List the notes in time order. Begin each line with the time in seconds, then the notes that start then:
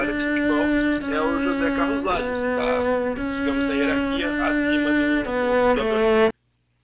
0.00 D4
1.00 C#4
2.13 B3
3.16 C#4
4.20 D4
5.25 B3
5.78 A3